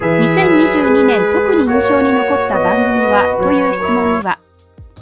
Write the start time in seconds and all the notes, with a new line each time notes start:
0.00 E3 G#4 B4 E5
0.43 F#3
0.83 G#3 B4
1.66 A#3 F#4 C#5
2.52 B3 D#5
2.96 B4
3.38 F#3 C#5
3.79 E4 A#4